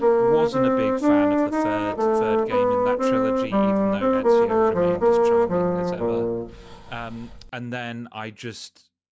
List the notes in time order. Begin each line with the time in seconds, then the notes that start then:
0.00 A#3
0.51 C4
1.00 D4
1.50 D#4
1.96 A3
2.49 B3
2.97 C4
3.50 G3
3.99 C4
4.22 A#3
4.47 A3
4.73 F3
4.99 A#3
5.48 F3
5.97 A#2